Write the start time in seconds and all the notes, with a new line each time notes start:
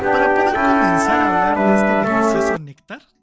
0.00 B3 D4 G4 G5
0.54 C#4 E4 A4
1.03 D4 F#5
1.30 D4
1.55 G3 B4 E5
2.04 A3 C#4 A4
2.34 G4